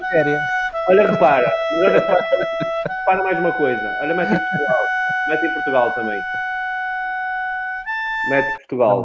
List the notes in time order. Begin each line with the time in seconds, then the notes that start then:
0.00 F#5
0.71 E5
2.86 F#5
7.85 A5